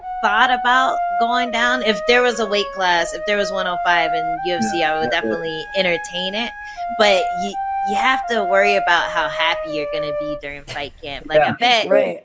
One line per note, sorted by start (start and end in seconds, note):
0.00 0.73 F#5
0.73 1.45 F5
1.45 2.17 D#5
2.17 2.90 C#5
2.94 3.65 D#5
3.65 4.36 F5
4.36 5.09 G5
5.12 6.76 G#5
6.76 7.49 F5
7.51 8.23 G5
8.23 8.96 F5
8.96 9.68 D#5
9.68 10.41 D5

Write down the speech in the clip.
thought about going down. If there was a weight class, if there was 105 in UFC, I would yeah, yeah. definitely entertain it. But you you have to worry about how happy you're gonna be during fight camp. Like I bet Right.